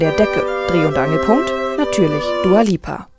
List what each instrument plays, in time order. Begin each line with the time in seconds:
0.00 bassoon B3, clarinet G4, saxophone D5, violin G5
0.47 violin F5
0.90 bassoon C4, saxophone C5, violin E5
1.77 bassoon B3, violin D5, saxophone D5
2.22 clarinet F4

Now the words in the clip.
der Decke. Dreh- und Angelpunkt? Natürlich Dua Lipa.